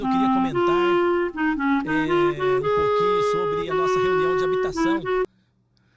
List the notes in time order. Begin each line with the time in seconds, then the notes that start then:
0.00 C4
0.51 F4
1.34 D#4
1.56 C#4
1.84 D#4
2.06 F4
2.37 F#4
2.61 G#4
3.67 F#4
4.72 E4
5.02 F#4